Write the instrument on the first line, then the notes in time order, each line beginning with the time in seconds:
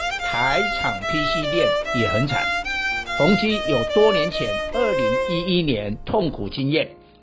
violin
0.00 F5
0.10 G5
0.18 F5
1.01 E5
1.43 D5
1.84 E5
2.28 F5
2.64 G5
3.06 F5
3.49 D#5
3.89 D5
4.30 D#5
4.72 C5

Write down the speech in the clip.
台厂 PC 链也很惨。宏基有多年前二零一一年痛苦经验，